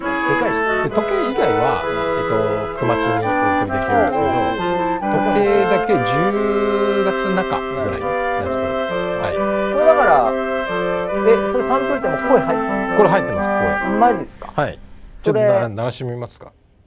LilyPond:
<<
  \new Staff \with { instrumentName = "flute" } { \time 4/4 \tempo 4 = 135 cis''4. dis''8 e''4 fis''4 | e''2~ e''8. f''8 g''8.~ | g''16 e''8 f''8 g''4 a''4 g''8.~ | g''16 f''2 e''4.~ e''16~ |
e''2 f''4 e''4 | d''2 f''4 e''4 | d''2 e''2~ | e''4 d''2 c''4 | }
  \new Staff \with { instrumentName = "oboe" } { \time 4/4 gis'4 a'4 b'2~ | b'2~ b'16 c''4 d''8.~ | d''16 g'4 c''2 b'8.~ | b'16 c''4 d''4 c''4.~ c''16~ |
c''2 d''4 c''4~ | c''4 b'4 d''4 c''4~ | c''4 b'4 c''4 g'4 | a'2 g'2 | }
  \new Staff \with { instrumentName = "clarinet" } { \time 4/4 e'4. fis'8 gis'4 a'4 | gis'2~ gis'16 e'4 d'8.~ | d'16 c'8 d'8 e'4 f'8 e'8 d'8.~ | d'16 a'4 g'2~ g'8.~ |
g'1 | a'4 g'2. | a'4 g'2 c'4~ | c'2 b4 e'4 | }
  \new Staff \with { instrumentName = "bassoon" } { \time 4/4 cis'8 b8 a4 gis4 dis4 | e2~ e16 a4 b8.~ | b16 c'2 f4 g8.~ | g16 a4 b4 c'4.~ c'16~ |
c'2 b4 c'4 | f4 g4 b4 c'4 | f4 g4 c4 c'8 b8 | a8 g8 f4 g4 c4 | }
>>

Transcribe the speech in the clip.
だでかいしそので時計以外は、うん。えっと9月にお送りできるんですけどおうおうおう。おう時計だけ10月中ぐらいになりそうです。なるほどはい。これだからえそれサンプルってもう声入ってんの？これ入ってます声が、マジっすか、はい。ちょそれっとな鳴らしてみますか。